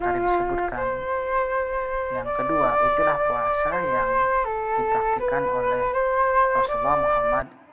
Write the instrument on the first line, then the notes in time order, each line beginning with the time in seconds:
flute
0.00 F4
0.76 C5
2.24 D5
3.72 C5
4.44 A4
5.19 B4
5.93 C5
6.67 D5